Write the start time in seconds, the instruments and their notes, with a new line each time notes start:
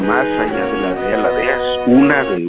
0.00 double bass G#3, cello D#4, flute G#4, clarinet B4
0.49 double bass A#3, cello C#4, flute F#4, clarinet C#5
0.94 cello B3, double bass B3, clarinet D#5
1.90 double bass A#3, cello C#4, clarinet C#5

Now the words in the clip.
más allá de la DEA, la DEA es una de